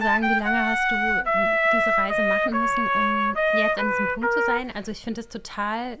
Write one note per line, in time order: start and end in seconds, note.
0.00 0.21 A5
0.21 0.42 G5
0.44 1.25 F#5
1.25 2.09 E5
2.09 2.51 D#5
2.52 3.35 C#5
3.35 3.77 D#5
3.77 4.19 B4
4.22 4.64 A#4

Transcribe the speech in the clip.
sagen, wie lange hast du diese Reise machen müssen, um jetzt an diesem Punkt zu sein? Also ich finde es total